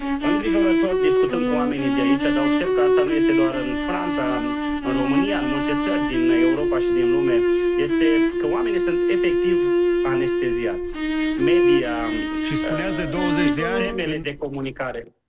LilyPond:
\new Staff \with { instrumentName = "viola" } { \time 4/4 \tempo 4 = 137 cis'8 d'8 e'4 fis'4 b4 | cis'4 d'4 fis'4 e'4 | d'2. cis'4 | d'2 e'4 f'4~ |
f'2 e'4 f'4~ | f'1~ | f'4 dis'4 f'4 dis'4~ | dis'2 d'4 ais4 | }